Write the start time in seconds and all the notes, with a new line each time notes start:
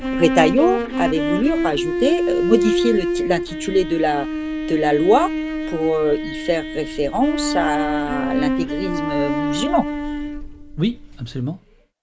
0.00 C4
0.57 A#3
0.91 C4
1.14 D4
1.43 E4
1.74 F4
3.48 D#4
7.20 D4
8.08 C4
8.67 D4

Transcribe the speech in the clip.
Retailleau avait voulu rajouter, euh, modifier l'intitulé de la, de la loi pour y faire référence à l'intégrisme musulman. Oui, absolument.